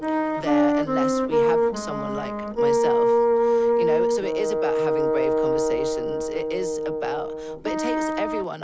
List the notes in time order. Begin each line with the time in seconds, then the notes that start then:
0.00 D#4
0.44 D4
0.86 C4
1.30 A#3
1.71 G#3
2.55 A#3
4.20 D#3
7.64 D#4